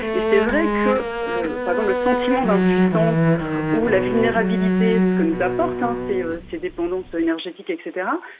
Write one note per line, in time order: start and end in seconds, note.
0.00 0.48 A3
0.50 0.96 G#3
0.96 1.44 A#3
1.46 2.43 B3
2.43 2.91 F#3
2.91 3.39 E3
3.39 3.82 D#3
3.82 4.31 B2
4.35 5.32 F#3
5.32 6.29 B2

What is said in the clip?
Et c'est vrai que, le, par exemple, le sentiment d'impuissance ou la vulnérabilité, ce que nous apporte hein, ces, euh, ces, dépendances énergétiques, etc.,